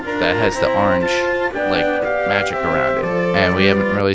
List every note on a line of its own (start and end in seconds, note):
0.00 0.54 D4
0.00 0.50 F4
0.00 0.54 A#4
0.00 1.01 A#5
0.54 1.01 C4
0.54 1.02 E4
0.54 1.54 C5
1.01 1.51 F4
1.01 1.52 F4
1.01 1.51 A5
1.51 2.54 B3
1.51 2.01 D4
1.51 2.52 D5
1.51 2.03 G5
2.04 3.04 G4
2.04 2.52 F5
2.52 3.02 C4
2.52 3.52 C5
2.52 3.02 E5
3.02 3.52 F3
3.02 3.54 A4
3.02 4.00 D5
3.53 4.00 G3
3.53 3.76 G4
3.53 4.00 B4
3.76 4.00 F4